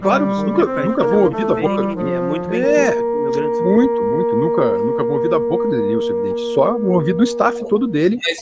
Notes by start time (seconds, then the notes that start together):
0.01 G3
0.64 C4
0.98 A#3
1.31 A3
1.62 G3
1.94 F3
2.60 A#3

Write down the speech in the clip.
Claro, nunca, nunca vão ouvir da boca. É muito bem é, muito, muito. Nunca, nunca vão ouvir da boca do Denilson, evidente. Só vão ouvir do staff todo dele.